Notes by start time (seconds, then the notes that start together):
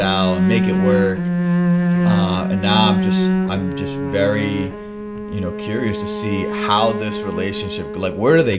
0.00 F#3
1.17 F3
2.36 F#3
3.55 C#3
4.70 G#3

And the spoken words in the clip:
out and make it work. Uh, and now I'm just I'm just very, you know, curious to see how this relationship like where do they